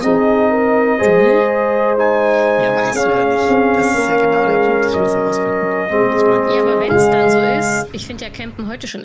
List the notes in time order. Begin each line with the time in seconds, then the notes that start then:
0.00 C4 D#4 G#4 D#5
0.50 A#4
0.98 G#3 G#4 C5
1.97 D#4 G#5
2.93 C#4 G#4 F5
3.48 C4
3.94 A#3 A#4
4.44 G#3
4.93 F#3 D#5
5.89 G#3 C4 G#4
6.88 C#3 G#3 F5